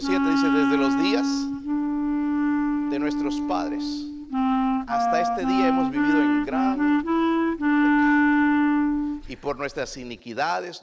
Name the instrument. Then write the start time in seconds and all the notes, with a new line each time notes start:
clarinet
0.00 C#4
1.61 D4
4.29 C4
4.87 A#3
5.40 C4
5.92 D4
6.49 C4
6.75 D4
7.03 E4
7.57 D4